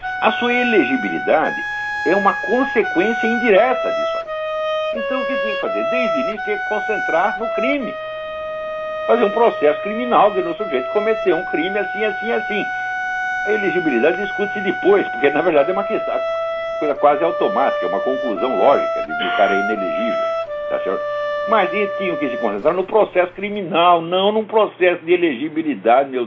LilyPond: \new Staff \with { instrumentName = "clarinet" } { \time 4/4 \tempo 4 = 85 fis''2 gis''2 | fis''4 e''4 dis''4 cis''4 | e''4 fis''4. e''8 dis''4~ | dis''2. e''4 |
fis''1~ | fis''2 e''2 | d''2 e''4 f''4 | e''4 d''2. | }